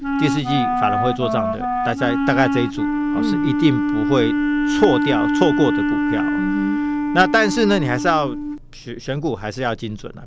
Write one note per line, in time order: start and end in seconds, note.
0.00 0.39 C#4
0.41 1.17 B3
1.17 1.56 A3
1.57 1.94 B3
1.94 2.72 C#4
2.73 8.57 D4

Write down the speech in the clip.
第四季法人会做账的，大家大概这一组哦，是一定不会错掉错过的股票。嗯。那但是呢，你还是要选选股，还是要精准啊。